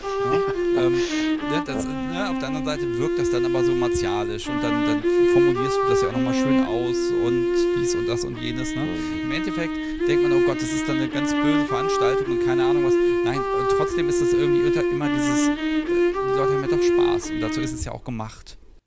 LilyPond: \new Staff \with { instrumentName = "viola" } { \time 4/4 \tempo 4 = 108 g'4 f'4 dis'8 d'8 c'4~ | c'4 f'2. | d'4 f'4 g'4 c'4 | f'2. dis'4~ |
dis'2 f'4 dis'4 | d'4 g'4 f'2 | g'4 f'2 d'4 | dis'8 f'8 g'4 f'4 dis'4 | }